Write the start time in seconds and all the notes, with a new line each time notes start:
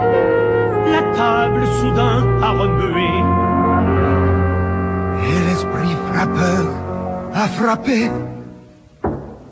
0.00 A#4
0.72 G#4
2.19 G4
2.92 F4
3.84 G4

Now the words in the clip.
La table soudain a remué. Et l'esprit frappeur a frappé.